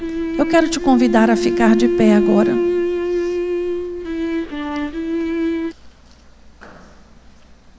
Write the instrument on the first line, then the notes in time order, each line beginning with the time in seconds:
viola
0.00 E4
0.79 F4
4.05 E4
4.51 D4
4.92 E4